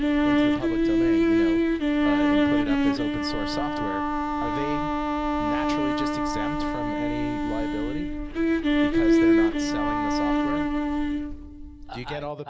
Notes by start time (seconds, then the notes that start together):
0.00 D4
0.61 E4
1.80 D4
2.66 C#4
2.98 D4
8.34 E4
8.63 D4
8.92 E4
9.53 D4